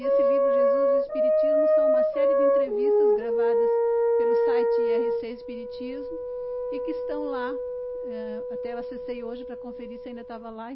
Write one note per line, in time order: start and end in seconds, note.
0.00 1.05 C#5
1.09 2.13 D#5
2.13 2.66 C#5
2.67 3.20 G#4
3.20 5.27 A#4
5.27 10.53 B4